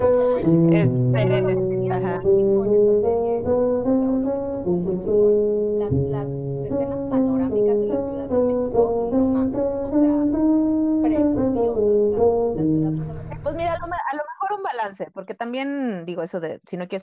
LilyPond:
\new Staff \with { instrumentName = "tuba" } { \time 4/4 \tempo 4 = 148 b4 e4 b,4 fis4~ | fis4. g4 gis4 ais8~ | ais8 b4 c'4 cis'4 f8 | fis8 gis2 cis4.~ |
cis8 cis'4 c'4 gis4 cis'8~ | cis'8 b4 ais4 c'4 cis'8~ | cis'8 d'4 dis'2 d'8 | c'8 ais8 gis4 ais4 dis4 | }